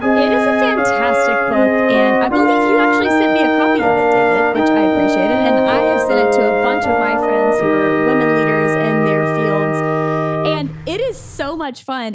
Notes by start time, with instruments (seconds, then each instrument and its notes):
0.00 tuba C4, trombone G#4, horn D#5, trumpet G#5
0.76 tuba C#4, horn C#5, trumpet F5
1.52 tuba C4, horn C5, trumpet D#5
1.93 trombone F#4
2.30 tuba D4, trombone F4, horn A#4, trumpet F5
3.02 trombone D#4, tuba D#4, trumpet G5
3.78 tuba A#3, trombone D4, trumpet F5
4.54 tuba D#4, trombone D#4, trumpet G5
4.94 tuba D4
5.32 tuba C4, horn C5
5.71 tuba A#3
6.07 tuba G#3, trumpet F5
6.82 tuba A#3, trombone D4, horn A#4
7.21 trumpet D#5
7.58 tuba D#3, trombone G4